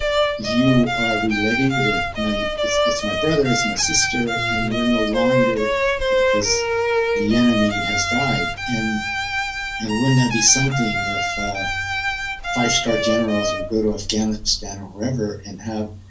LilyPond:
\new Staff \with { instrumentName = "violin" } { \time 4/4 \tempo 4 = 140 d''4 dis''4 f''4 g''4 | f''4 dis''4 d''4 dis''4 | f''8. gis''16 g''4 f''4 dis''4 | c''4 cis''4 c''4 ais'4~ |
ais'4 dis''4 f''2 | g''2. ais''4 | gis''8 g''8 f''2 g''4~ | g''4 f''4 d''4 dis''4 | }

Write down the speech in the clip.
you are related. Now, it's, it's my brother, it's my sister, mm-hmm. and we're no longer because the enemy has died. And and wouldn't that be something if uh, five star generals would go to Afghanistan or wherever and have